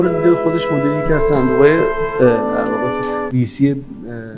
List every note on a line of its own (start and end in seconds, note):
0.00 1.13 G#3
0.00 2.22 E4
0.00 1.13 B4
0.00 1.12 E5
1.12 2.23 A3
1.12 2.80 A4
1.12 2.21 C5
2.21 3.31 B3
2.21 3.31 D4
2.21 3.31 D5
2.81 3.31 G#4